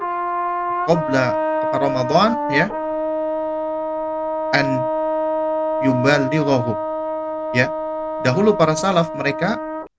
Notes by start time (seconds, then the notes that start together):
0.00 F4
0.92 D#4
2.23 D4
2.70 D#4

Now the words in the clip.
qabla apa Ramadan, ya, an yuballighahu. Ya. Dahulu para salaf mereka